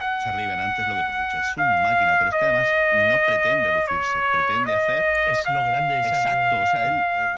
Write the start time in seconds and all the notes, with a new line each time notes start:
0.00 F#5
1.57 F5
2.32 D#5
3.87 C#5
4.65 D#5
5.44 F5